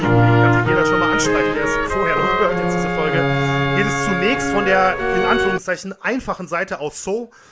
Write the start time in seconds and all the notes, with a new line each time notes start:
0.00 A#2 D4 F4 A#4
0.62 D#3 D#4 A#4 D#5
1.22 G#3 G#4 C5
1.54 A#4
1.61 C#5
1.89 G#4 C5 D#5
2.20 F#3
2.48 F3 C#5 F5
3.09 C#3
4.37 C#4
4.62 B3
4.97 A#3 F#4 F#5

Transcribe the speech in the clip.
Juli, kann sich jeder schon mal anstreichen, der es vorher noch hört, jetzt diese Folge, geht es zunächst von der in Anführungszeichen einfachen Seite aus Sceaux